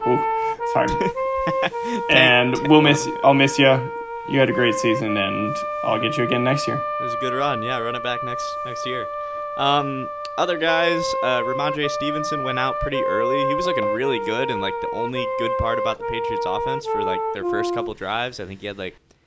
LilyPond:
\new Staff \with { instrumentName = "saxophone" } { \time 4/4 \tempo 4 = 107 a'4 ais'4 c''4 ais'4~ | ais'1 | c''4 d''2.~ | d''1~ |
d''2. c''4~ | c''4 d''2 c''4~ | c''4 ais'2 c''4~ | c''8 ais'4. a'4 f'4 | }